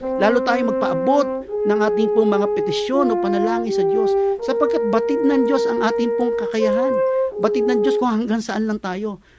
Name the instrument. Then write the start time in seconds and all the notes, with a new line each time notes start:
horn
0.00 C4
1.47 G#4
2.92 F4
3.65 G4
4.39 A#4
6.58 C5
7.32 G#4